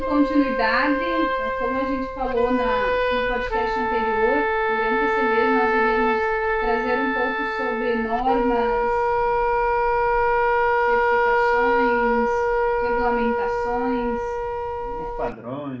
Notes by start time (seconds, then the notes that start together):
0.00 C5
2.35 B4
3.50 A4
8.26 A#4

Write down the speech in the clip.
continuidade, então, como a gente falou na, no podcast anterior, durante esse mês nós iríamos trazer um pouco sobre normas, certificações, regulamentações, Alguns padrões,